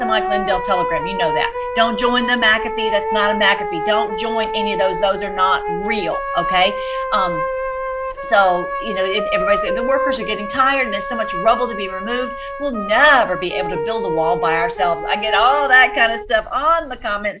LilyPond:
\new Staff \with { instrumentName = "flute" } { \time 4/4 \tempo 4 = 118 fis'4 b'4 ais'4 b'4~ | b'4 a'2 gis'4 | a'2 gis'2 | cis''4 c''2. |
cis''2 dis''4 c''4 | cis''1~ | cis''4 dis''4 cis''8 gis'8 ais'4~ | ais'4 gis'2. | }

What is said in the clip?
the Mike Lindell Telegram. You know that. Don't join the McAfee. That's not a McAfee. Don't join any of those. Those are not real. Okay. Um, so, you know, everybody's saying the workers are getting tired and there's so much rubble to be removed. We'll never be able to build a wall by ourselves. I get all that kind of stuff on the comment